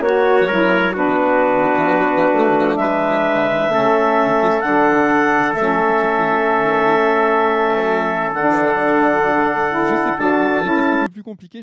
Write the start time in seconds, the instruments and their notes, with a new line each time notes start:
0.00 bassoon A#3, saxophone F#4, trumpet F#4, clarinet C#5
0.47 bassoon F#3, saxophone E4, trumpet A#4
0.92 bassoon B3, saxophone D4, trumpet F#4, clarinet B4
2.32 bassoon A3
2.76 bassoon G#3, trumpet B4, clarinet E5
3.68 bassoon A3, saxophone C#4, trumpet A4
4.60 bassoon D3, saxophone D4, clarinet F#5
5.53 bassoon A3, saxophone C#4, clarinet E5
8.33 bassoon D3, saxophone D4, clarinet F#5
9.70 saxophone E4
10.17 bassoon D4, saxophone F#4, clarinet A5
10.63 bassoon C#4, saxophone E4